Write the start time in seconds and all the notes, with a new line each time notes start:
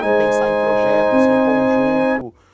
0.00 G#3 D#4 C5 G#5
1.11 C4